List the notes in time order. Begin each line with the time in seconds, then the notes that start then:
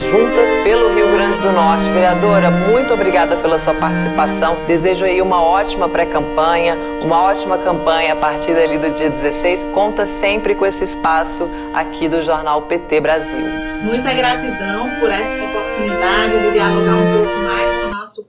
0.00 C4 D#4 G4 C5
0.33 A4
0.68 A#3 F4 A#4 D5
1.04 G#3
1.38 G3 D#4 D#5
2.05 F3 C5 F5
2.76 A#3 D4 A#4
3.43 D#3 D#4 G5
3.79 F3
4.12 G3
4.50 D#3
4.82 A#3 D4 F5
13.10 D#4 G5
13.79 D#3
14.48 D#4
14.83 D4
15.16 C4 C5
15.53 A#3
15.87 A3 F4 F5
16.54 F3 A4 D#5
17.23 A#3 A#4 D5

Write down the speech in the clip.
juntas pelo Rio Grande do Norte. Vereadora, muito obrigada pela sua participação. Desejo aí uma ótima pré-campanha, uma ótima campanha a partir dali do dia 16. Conta sempre com esse espaço aqui do Jornal PT Brasil. Muita gratidão por essa oportunidade de dialogar um pouco mais com o nosso